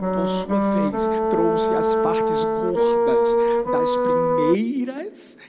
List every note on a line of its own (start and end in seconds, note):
0.00 0.45 F#3
0.48 0.91 G3
0.91 2.73 A3
2.74 3.64 A#3
3.64 4.55 B3